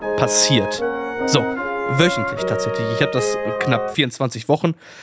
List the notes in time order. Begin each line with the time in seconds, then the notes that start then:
0.00 G#3 D#4 C5 G#5
0.77 A#3 C#4 A#4 F#5
1.19 C4 D#4
1.56 C#4 F4 G#4 F5
1.95 C#5
2.36 F#3 A#4 D#5
3.15 G#3 G#4 C5
3.58 F#4